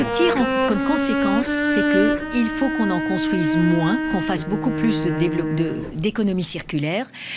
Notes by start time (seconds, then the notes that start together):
0.00 A#3
0.39 C4
0.72 C#4
1.45 D4
2.19 D#4
4.38 D#3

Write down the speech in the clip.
Je tire comme conséquence, c'est que il faut qu'on en construise moins, qu'on fasse beaucoup plus d'économie circulaire,